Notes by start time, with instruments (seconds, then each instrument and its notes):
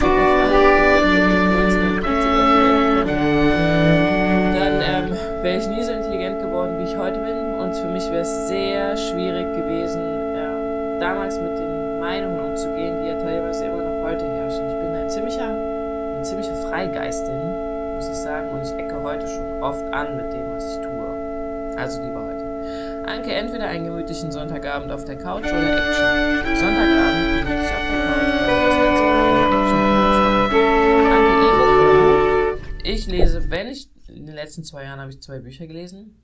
0.00 cello B3, viola D4, saxophone F#4, oboe D5
0.49 saxophone G4
1.02 cello F#3, saxophone A4
2.02 cello A3, viola C#4, oboe E5
3.05 cello D3, viola D4, oboe F#5
3.54 cello E3
4.09 cello F#3
4.56 cello D3
5.08 cello A3, viola C#4, oboe E5
25.41 cello D4, viola D4, oboe F#5
26.44 cello C#4, viola E4, oboe G5
27.43 cello D4, viola D4, oboe F#5
27.95 cello C#4
28.45 cello B3, saxophone B4
28.97 cello A3
29.47 cello G3, oboe E5
30.49 cello A3, viola C#4, saxophone A4
31.03 oboe D5
31.52 cello D3, viola F#4